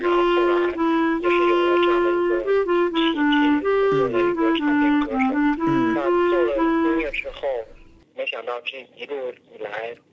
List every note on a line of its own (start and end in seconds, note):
0.00 0.73 F4
0.74 1.21 E4
1.21 2.41 F4
2.43 2.65 G4
2.65 2.90 F4
2.91 3.14 E4
3.14 3.61 D4
3.61 4.10 G4
4.11 4.34 F4
4.34 4.58 E4
4.58 5.06 D4
5.10 5.31 C4
5.31 5.55 D4
5.56 6.01 E4
6.01 6.50 F4
6.55 7.03 E4